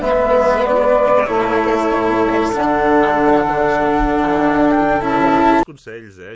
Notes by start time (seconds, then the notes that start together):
0.00 G#3 B3 B4 E5
0.65 D5
1.26 A3 E4 A4 C#5
1.93 A2
2.52 D3 D4 F#5
4.37 D4
4.70 G5
5.01 C#4 E4 A5